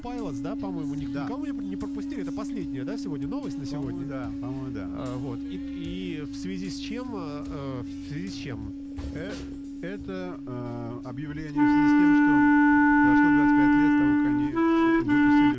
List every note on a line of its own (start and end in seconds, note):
0.00 11.50 C#4
11.55 14.52 D4
14.52 15.02 E4
15.04 15.54 D4